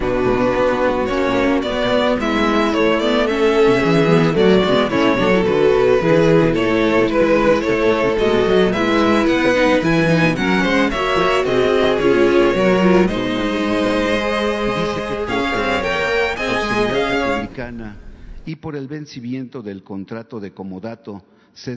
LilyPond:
<<
  \new Staff \with { instrumentName = "violin" } { \time 4/4 \tempo 4 = 110 b'2 cis''4 d''4 | e''4 cis''8 d''8 e''2 | d''4 cis''4 b'2 | cis''4 b'4 cis''4 dis''4 |
e''4 fis''4 gis''4 fis''4 | e''4 dis''4 cis''2 | dis''1 | f''4 g''4 gis''4 f''4 | }
  \new Staff \with { instrumentName = "violin" } { \time 4/4 fis'1 | e'2 a'4 gis'4 | fis'4 e'8 a'4. gis'4 | a'4 b'4 a'2 |
b'2. ais'8 c''8 | cis''4 gis'2 ais'4 | c''1 | cis''2 dis''4. cis''8 | }
  \new Staff \with { instrumentName = "viola" } { \time 4/4 d'2 cis'4 b4~ | b4 a8 b8 cis'4. b8 | a8 b8 cis'8 d'16 e'16 fis'4 e'4~ | e'2. fis'4 |
e'4. dis'8 e'8 dis'8 cis'4 | fis'2 f'4 fis'8 f'8 | dis'2 gis'2~ | gis'4 ais'4 gis'2 | }
  \new Staff \with { instrumentName = "cello" } { \time 4/4 b,4 b4 ais4 b4 | gis4 a2 e4 | fis8 gis8 a8 fis8 d8 b,8 e4 | a4 gis4 a4 gis8 fis8 |
gis4 b4 e4 fis8 gis8 | ais4 c'4 cis'4 fis4 | gis1 | cis'8 c'8 ais4 c'8 gis8 cis'4 | }
>>